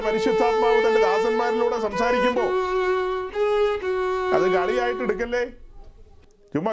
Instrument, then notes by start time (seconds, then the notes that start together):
violin
0.00 A4
1.91 B4
2.36 F#4
3.33 G#4
3.81 F#4